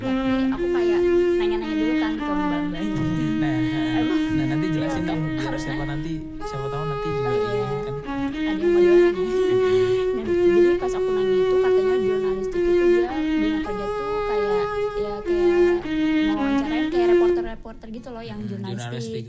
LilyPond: \new Staff \with { instrumentName = "viola" } { \time 4/4 \tempo 4 = 110 c'4 f'2 dis'4 | d'4 dis'2.~ | dis'2.~ dis'8. gis'16~ | gis'2~ gis'8. cis'8 dis'8 f'16~ |
f'8. fis'2 f'4 fis'16~ | fis'2. f'4 | dis'4 gis'2. | f'4 dis'4 cis'8 dis'8 f'4 | }